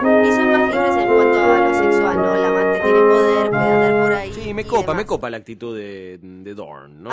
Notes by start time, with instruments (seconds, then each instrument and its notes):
0.00 tuba C4, trombone D#4, horn G#4, trumpet D#5
0.35 horn F#4
0.71 tuba C#4, trombone C#4, horn F4, trumpet F5
1.06 tuba A3, trombone C4
1.39 tuba A#3, trombone C#4
1.77 tuba G#3
2.12 tuba F#3, horn A#4, trumpet D#5
2.81 tuba G#3, trombone C4, horn G#4
3.50 tuba C#3, trombone G#3, trumpet F5